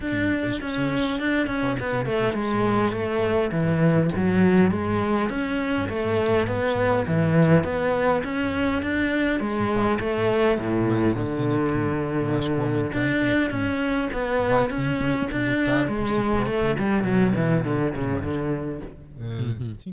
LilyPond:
\new Staff \with { instrumentName = "cello" } { \time 4/4 \tempo 4 = 102 d'4 cis'4 d'8 cis'8 b8 a8 | gis4 a4 e4 fis4 | gis4 cis'4 a4 b4 | e4 b4 cis'4 d'4 |
gis4 a4 a,4 d4~ | d2 d'4 cis'4 | b4 cis'4 d'4 gis4 | a8 g8 fis8 e8 d8 cis8 d4 | }